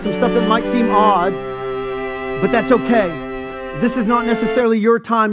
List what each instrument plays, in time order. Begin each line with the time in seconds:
0.00 cello F#3, viola D4, violin A4 D5
0.59 cello G3, violin G4 B4
1.16 cello C3, viola C4, violin E5
3.52 cello C4
4.04 cello A3, violin A4 F5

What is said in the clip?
some stuff that might seem odd, but that's okay. This is not necessarily your time.